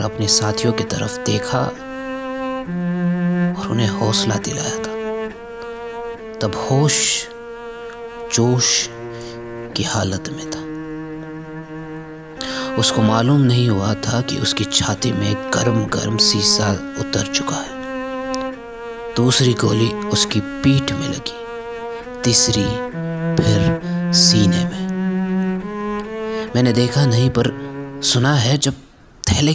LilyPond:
\new Staff \with { instrumentName = "cello" } { \time 4/4 \tempo 4 = 68 a4 b4 c'4 f4 | g4 a4 ais4 a4 | ais2 ais,4 dis4~ | dis2 c'4 cis'4~ |
cis'4 c'4 gis4 cis'4 | c'4 ais4 gis4 cis'4 | ais4 b4 e4 f4 | fis4 gis8 a8 b4 cis4 | }